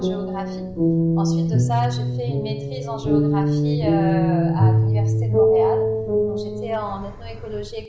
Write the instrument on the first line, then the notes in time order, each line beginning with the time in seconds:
tuba
0.00 F#3
0.76 E3
1.52 B2
2.28 C#3
3.04 D3
3.82 E3
4.58 A2
5.32 A3
6.07 G#3